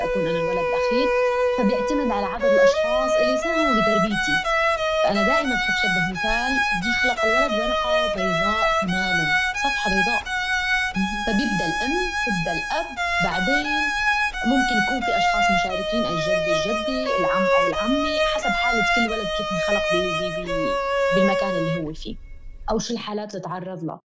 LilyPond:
\new Staff \with { instrumentName = "violin" } { \time 4/4 \tempo 4 = 88 b'2.~ b'8 cis''8 | dis''4 e''4 fis''8 e''8 dis''8 e''8 | fis''4 gis''4 fis''8 e''8 dis''4 | e''4 fis''4 gis''4 fis''4 |
gis''2. f''8 fis''8 | gis''4 fis''4 f''4 dis''4~ | dis''4 cis''4 dis''4 f''4 | dis''2 cis''2 | }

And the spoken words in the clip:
أكون أنا الولد الأخير فبيعتمد على عدد الأشخاص اللي ساهموا بتربيتي. فأنا دائما بحب شبه مثال بدي خلق الولد ورقة بيضاء تماما صفحة بيضاء. فبيبدأ الأم تبدأ الأب بعدين ممكن يكون في أشخاص مشاركين الجد الجدي العم أو العمة حسب حالة كل ولد كيف انخلق بي بي بي بالمكان اللي هو فيه أو شو الحالات اللي تعرض لها